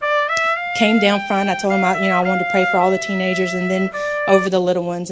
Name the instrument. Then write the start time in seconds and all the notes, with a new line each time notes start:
trumpet
0.01 D5
0.29 E5
0.56 F5
1.11 G5
1.69 F5
1.93 E5
2.24 F5
2.80 E5
3.93 D5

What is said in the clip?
came down front. I told them, I, you know, I wanted to pray for all the teenagers and then over the little ones.